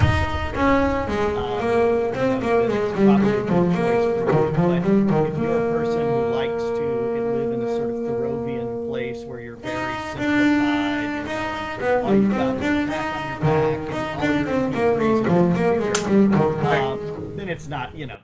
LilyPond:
\new Staff \with { instrumentName = "double bass" } { \time 4/4 \tempo 4 = 112 dis'4 cis'4 gis4 ais4 | c'8 ais8 gis8 g8 gis8 f8 ais4 | dis8 f8 g8 dis8 ais2~ | ais1~ |
ais2 dis'4 d'4~ | d'4 dis'4 b8 g8 c'8 d'8 | dis'4 dis4 dis'8 d'8 c'8 ais8 | a8 f8 ais8 gis8 g8 dis8 gis4 | }